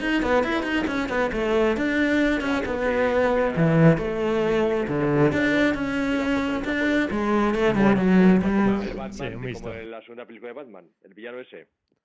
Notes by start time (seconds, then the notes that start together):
0.00 D#4
0.22 B3
0.43 E4
0.63 D#4
0.87 C#4
1.08 B3
1.32 A3
1.76 D4
2.40 C#4
2.65 B3
3.56 E3
3.97 A3
4.88 D3
5.32 D4
5.74 C#4
6.64 D4
7.10 G#3
7.54 A3
7.74 G3
7.96 F#3
8.42 G3